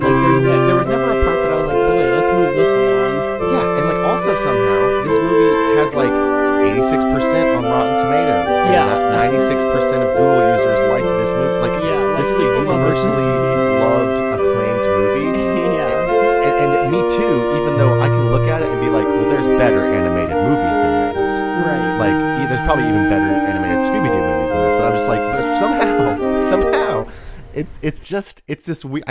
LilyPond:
<<
  \new Staff \with { instrumentName = "flute" } { \time 4/4 \tempo 4 = 71 c''8 d''8 e''4 f''4 e''4 | d''2 c''4 d''4 | e''4 f''4 g''8 f''8 e''4 | f''8 e''8 d''2 e''4~ |
e''4 d''4 dis''4 f''4 | d''2 ais'4 dis''4 | f''4 g''2.~ | g''4 f''2 dis''4 | }
  \new Staff \with { instrumentName = "violin" } { \time 4/4 g'4 c''2.~ | c''4 b'4 a'4 g'4~ | g'8 c''8 d''2 c''4~ | c''2 b'4 c''4~ |
c''4 b'4 c''2 | ais'2 g'2 | ais'1 | c''2 ais'8 gis'8 g'4 | }
  \new Staff \with { instrumentName = "clarinet" } { \time 4/4 e'8 f'8 g'4 f'4 g'4 | a'4 g'4 e'4 d'4 | c'8 e'8 a'4 g'2 | f'8 g'8 a'4 g'2~ |
g'2. f'4~ | f'2 dis'2 | d'4 dis'2.~ | dis'2 d'4 dis'8 g'8 | }
  \new Staff \with { instrumentName = "tuba" } { \time 4/4 c4 c'8 b8 a4 g4 | f4 g4 a4 b4 | c'2 b4 c'8 b8 | a8 g8 f4 g4 c4 |
c'4 g4 c'8 ais8 a4 | ais4 ais,4 dis'8 d'8 c'4 | ais8 gis8 g8 f8 dis4 dis'8 d'8 | c'8 ais8 gis4 ais4 c'8 ais8 | }
>>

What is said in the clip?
Like there's ne- there was never a part that I was like, "Boy, let's move this along." Yeah, and like also somehow this movie has like 86% on Rotten Tomatoes and Yeah. not 96% of Google users liked this movie. Like Yeah, like, this is a universally loved acclaimed movie. yeah. and, and me too, even though I can look at it and be like, well there's better animated movies than this. right. Like e- there's probably even better animated Scooby Doo movies than this, but I'm just like, but somehow, somehow, it's it's just it's this weird.